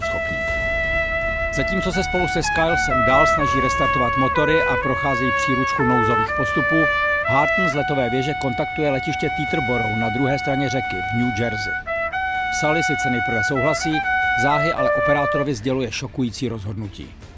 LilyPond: \new Staff \with { instrumentName = "trumpet" } { \time 4/4 \tempo 4 = 124 e''1 | fis''4 gis''8 fis''8 e''4 cis''4~ | cis''4 b'4 cis''2 | a'4 d''2 e''4 |
fis''1~ | fis''1~ | fis''8 e''8 fis''2. | e''8 fis''16 g''16 fis''4 e''8 d''4. | }